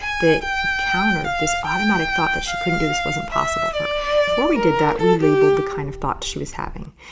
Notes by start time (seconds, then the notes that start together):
0.00 G#5
0.41 G5
1.24 F5
1.63 G5
2.46 F5
3.31 E5
3.72 D5
4.54 A#4
4.98 A4
5.20 G4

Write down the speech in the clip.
that countered this automatic thought that she couldn't do this wasn't possible for her. Before we did that, we labeled the kind of thoughts she was having.